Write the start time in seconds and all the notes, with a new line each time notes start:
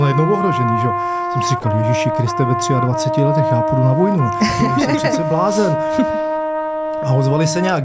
0.00 F4
1.63 D#4
2.26 F4
2.90 D#4
4.18 F4
4.84 D#4